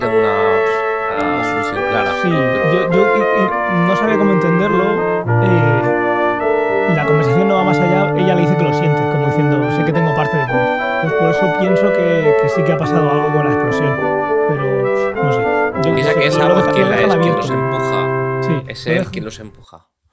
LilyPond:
<<
  \new Staff \with { instrumentName = "trumpet" } { \time 4/4 \tempo 4 = 103 e''2 f''4 g''4 | dis''4 f''8 dis''8 d''4 c''4~ | c''4 ais'4 d''4 e''4~ | e''8 f''4. fis''2~ |
fis''8 g''8 a''4 g''4 fis''4 | e''2 d''2~ | d''4. e''8 f''4 e''4 | d''2 c''2 | }
  \new Staff \with { instrumentName = "horn" } { \time 4/4 cis''2 d''2 | c''2 ais'2 | a'4 f'2 ais'4 | a'1~ |
a'2 b'8 cis''8 d''4~ | d''4 cis''4 a'2 | g'8 a'8 b'4 a'4 g'8 c''8~ | c''4 b'4 g'2 | }
  \new Staff \with { instrumentName = "trombone" } { \time 4/4 a'2. g'4~ | g'4 f'2 g'4 | f'8 dis'8 d'2. | cis'4 d'2.~ |
d'4 e'4 d'8 e'8 fis'8 d'8 | b'4 a'8 g'8 fis'4. e'8 | d'4 g'4 c'8 d'8 e'4 | a'4 g'8 f'8 e'2 | }
  \new Staff \with { instrumentName = "tuba" } { \time 4/4 a2 d'4 b4 | c'8 ais8 a4 ais4 dis4 | f4 ais,4 ais4 a8 g8 | a4 d2. |
d'4 cis'4 b4 a4 | g4 a4 d4 d'8 c'8 | b8 a8 g4 a8 b8 c'8 a8 | f8 d8 g4 c2 | }
>>